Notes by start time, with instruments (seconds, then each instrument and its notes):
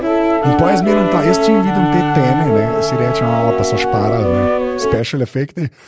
0.00 tuba C#4, viola E4, saxophone A4, flute E5
0.42 viola D4, tuba D4, flute F#5
0.60 viola C#4
0.81 tuba G3, viola D4, saxophone B4, flute E5
1.21 tuba A3, viola C#4, saxophone A4
1.62 tuba D3, viola D4, flute F#5
2.45 tuba A3, viola C#4, flute E5
3.39 tuba A#3, saxophone F#4
3.79 flute F#5
3.99 flute E5
4.19 viola B3, tuba B3, flute D5
4.58 flute C#5
4.79 tuba A3, viola C#4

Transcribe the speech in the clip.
In pa jaz zmerno ta, jaz čim vidim te teme, ne, si rečem, a pa so šparali, ne. Special efekti.